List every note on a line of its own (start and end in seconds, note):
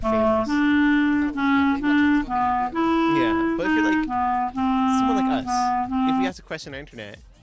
0.02 0.46 A3
0.46 1.33 D4
1.33 1.79 C#4
1.79 2.24 D4
2.26 2.71 B3
2.71 3.60 E4
3.60 4.05 D#4
4.05 4.51 B3
4.54 5.43 C4
5.43 5.87 B3
5.87 6.30 C4